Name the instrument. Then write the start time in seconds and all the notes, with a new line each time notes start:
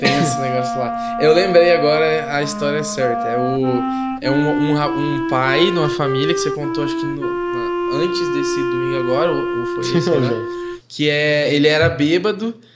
clarinet
0.00 A#3
2.38 G#3
2.98 A#3
3.59 C4
4.21 D4
4.82 E4
5.42 F4
6.00 G4
6.58 E4
7.18 F4